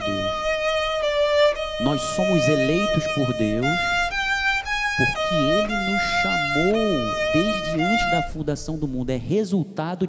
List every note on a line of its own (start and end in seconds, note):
0.00 1.02 D#5
1.02 1.54 D5
1.55 3.62 D#5
3.62 4.10 F5
4.10 4.62 G5
4.65 5.15 G#5
5.15 5.67 D#5
5.69 6.72 F5
6.74 7.77 D#5
7.78 8.30 F5